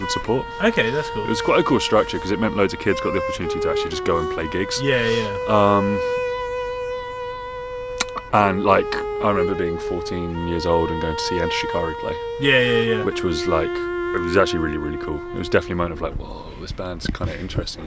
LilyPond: \new Staff \with { instrumentName = "violin" } { \time 4/4 \tempo 4 = 119 b'8 ais'2.~ ais'8~ | ais'4.~ ais'16 c''4 gis'4 fis'16~ | fis'8. b'2.~ b'16~ | b'1~ |
b'8 gis'2.~ gis'8~ | gis'8 ais'2.~ ais'8~ | ais'4 gis'8 fis'8 f'2~ | f'1 | }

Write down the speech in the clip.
would support. Okay, that's cool. It was quite a cool structure because it meant loads of kids got the opportunity to actually just go and play gigs. Yeah, yeah. Um, and like I remember being 14 years old and going to see Enter Shikari play, Yeah, yeah, yeah. which was like it was actually really really cool. It was definitely a moment of like, whoa, this band's kind of interesting.